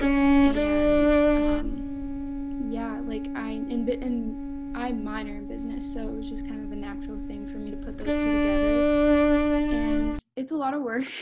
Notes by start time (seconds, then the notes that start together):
0.00 C#4
0.54 D4
1.61 C#4
8.05 D4